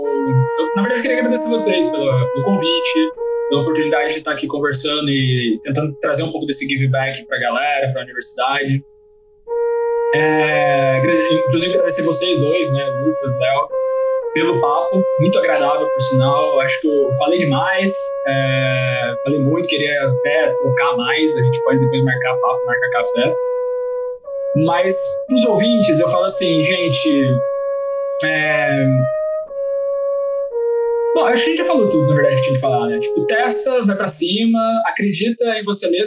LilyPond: \new Staff \with { instrumentName = "horn" } { \time 4/4 \tempo 4 = 57 ais'4 dis'4 b'4 ais'4 | gis'1~ | gis'4 ais'4 c''4 cis''4~ | cis''4 c''8 ais'8 c''2 |
cis''2. b'4 | ais'4 b'2 cis''4 | dis''4 cis''2 dis''4 | cis''4 ais'4 c''4 gis'4 | }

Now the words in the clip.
eu na verdade, queria agradecer vocês pelo, pelo convite, pela oportunidade de estar aqui conversando e tentando trazer um pouco desse give back para a galera, para a universidade. É, inclusive, agradecer vocês dois, né, Lucas, Léo, pelo papo, muito agradável, por sinal. Acho que eu falei demais, é, falei muito, queria até trocar mais. A gente pode depois marcar papo, marcar café. Mas, para os ouvintes, eu falo assim, gente. É... Bom, acho que a gente já falou tudo, na verdade, que tinha que falar, né? Tipo, testa, vai para cima, acredita em você mesmo.